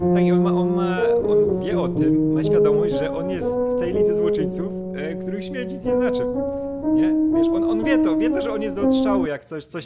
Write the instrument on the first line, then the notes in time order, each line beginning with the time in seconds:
tuba
0.00 F3
0.97 A#3
1.22 G#3
1.47 F#3
1.70 F3
1.95 D#3
2.43 G#3
2.90 C#4
3.41 B3
3.93 G#3
4.37 F#3
5.85 B3
6.33 C#4
6.82 D#4
7.32 E4
7.82 D#4
8.29 C#4
8.80 C4